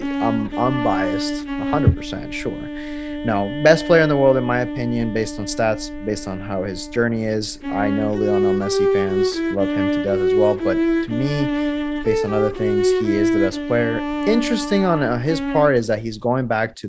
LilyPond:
\new Staff \with { instrumentName = "viola" } { \time 4/4 \tempo 4 = 122 cis'4 d'2 cis'4 | d'1~ | d'1~ | d'2.~ d'8 cis'8~ |
cis'8 fis'4 g'4 fis'8 e'8 d'8~ | d'8 fis'4 e'4 d'4.~ | d'8 a'8 g'8 fis'4 e'4 d'8~ | d'2. cis'4 | }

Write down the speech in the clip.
i'm unbiased 100% sure no best player in the world in my opinion based on stats based on how his journey is i know lionel messi fans love him to death as well but to me based on other things he is the best player interesting on uh, his part is that he's going back to